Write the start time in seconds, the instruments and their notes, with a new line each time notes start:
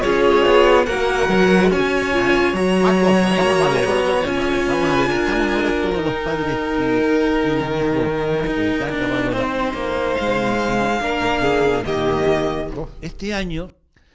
0.00 cello C#4, viola F4, violin G#4 C#5
0.45 cello B3
0.86 cello A#3, viola F#4, violin A#4 F#5
1.28 cello F#3
1.70 cello C#4, violin C#5 G#5
2.12 viola F4
2.53 cello F#3, viola F#4, violin A#5
3.41 cello A#3
3.84 cello B3
4.24 cello C#4, viola F4, violin G#5
4.68 violin B4
5.06 cello D4, violin A#4
5.94 cello D#4, viola D#4, violin G5
7.60 cello D#3
8.46 cello D#4
8.89 cello D4
9.32 cello C4, violin C5
9.73 cello A#3
10.14 cello G#3, violin F5
11.00 cello A#3, viola D4, violin A#4
11.41 violin G#4
11.84 cello D#3, viola A#3, violin G4 D#5